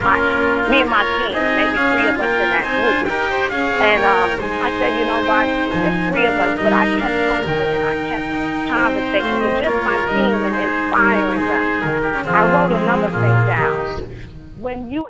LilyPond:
<<
  \new Staff \with { instrumentName = "trumpet" } { \time 4/4 \tempo 4 = 137 ais'4. c''8 cis''4 dis''4 | f''4 g''4 gis''4 g''4 | f''4 g''4 gis''2 | g''4 gis''4 f''4 dis''4 |
f''4 g''2.~ | g''4 f''8 dis''8 cis''4 dis''8 cis''8 | c''4 cis''4 c''4 ais'4 | gis'2. g'4 | }
  \new Staff \with { instrumentName = "oboe" } { \time 4/4 f'2 ais'4 gis'4~ | gis'4 ais'4 c''4 ais'8 c''8 | cis''2 c''2~ | c''2 ais'2~ |
ais'1 | c''2 ais'2 | gis'4 ais'4 gis'4. g'8 | f'4 c'4 f'4 dis'4 | }
  \new Staff \with { instrumentName = "cello" } { \time 4/4 cis'4. dis'8 f'4 dis'4 | cis'8 dis'8 f'4 dis'8 f'8 g'4 | gis'4 ais'4 dis'2~ | dis'2 d'4 dis'4 |
d'4 dis'2.~ | dis'4 c'4 f'4 dis'4~ | dis'2.~ dis'8. cis'16 | c'4 gis4 ais2 | }
  \new Staff \with { instrumentName = "double bass" } { \time 4/4 ais2. c'4 | cis'4 ais4 c'8 d'8 dis'4 | cis'8 c'8 ais4 gis2 | c'4 f4 ais8 gis8 g4 |
ais4 dis2 dis'4 | c'4 a4 ais8 gis8 g4 | gis4 g4 gis4 dis4 | f2 ais,4 dis4 | }
>>